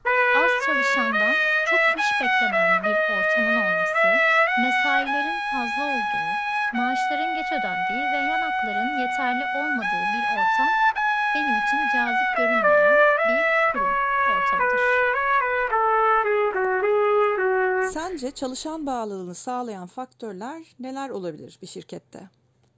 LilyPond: \new Staff \with { instrumentName = "trumpet" } { \time 4/4 \tempo 4 = 107 b'4 cis''4 dis''4 e''8 gis''8 | fis''8 e''8 dis''2 e''4 | fis''4 gis''2. | fis''1~ |
fis''4. gis''4 a''4 gis''8~ | gis''4. fis''8 e''8 d''4 e''8~ | e''8 cis''4. b'4 cis''8 b'8 | a'4 gis'8 fis'8 gis'4 fis'4 | }